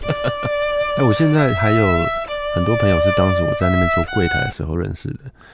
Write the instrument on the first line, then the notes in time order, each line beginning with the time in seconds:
violin
0.02 D5
1.36 E5
2.27 D5
3.60 E5
4.07 F#5